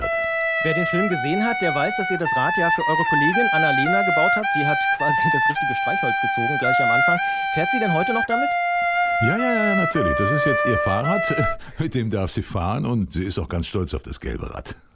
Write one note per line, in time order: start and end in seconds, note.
0.00 1.10 E5
1.10 2.20 F#5
2.24 2.79 A5
2.79 3.06 A#5
3.06 3.33 A5
3.33 3.85 G5
3.85 4.40 F5
4.42 4.97 G5
4.99 5.54 A5
5.54 6.63 G5
6.63 7.17 F5
7.17 8.27 G5
8.29 9.38 F5
9.38 9.93 E5
9.94 11.03 D5
11.03 11.58 E5